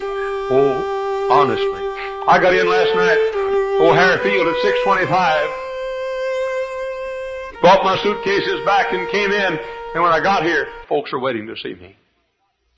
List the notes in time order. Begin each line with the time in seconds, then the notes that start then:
0.00 G4
2.51 A4
3.33 G4
4.16 B4
5.02 C5
7.53 A#4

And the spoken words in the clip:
Oh, honestly. I got in last night, oh, O'Hare Field at 625, brought my suitcases back and came in, and when I got here, folks are waiting to see me.